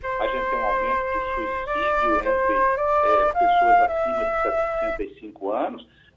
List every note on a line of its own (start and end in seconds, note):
0.03 1.66 C5
1.66 2.22 D5
2.24 2.76 C5
2.76 3.32 D5
3.34 3.87 F5
3.87 4.98 E5